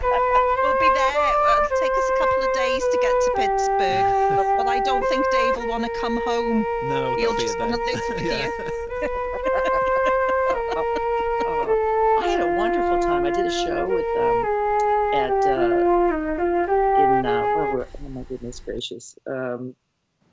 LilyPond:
\new Staff \with { instrumentName = "flute" } { \time 4/4 \tempo 4 = 108 b'4 c''4 d''4 c''4~ | c''4 b'4 g'2~ | g'4 c''4 ais'2~ | ais'1 |
b'4 c''2 ais'4~ | ais'4 a'4 f'2~ | f'4 ais'4 gis'4. g'8 | f'4 dis'8 f'8 g'4 gis'4 | }